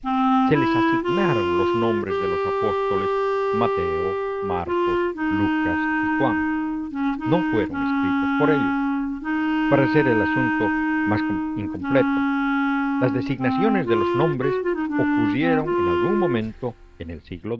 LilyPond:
\new Staff \with { instrumentName = "clarinet" } { \time 4/4 \tempo 4 = 117 c'4 e'4 f'2 | g'1~ | g'4 f'4 dis'2~ | dis'4. cis'8 dis'4 cis'4~ |
cis'2 dis'2~ | dis'2. cis'4~ | cis'2 c'4 f'4 | fis'8 f'16 dis'16 d'4 c'8 f'4. | }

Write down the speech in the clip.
se les asignaron los nombres de los apóstoles Mateo, Marcos, Lucas y Juan. No fueron escritos por ellos. Para hacer el asunto más incompleto, las designaciones de los nombres ocurrieron en algún momento en el siglo